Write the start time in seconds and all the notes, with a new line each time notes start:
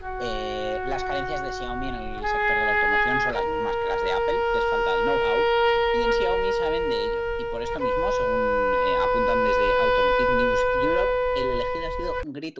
0.00 F#4
2.21 G#4
3.33 A#4
7.79 B4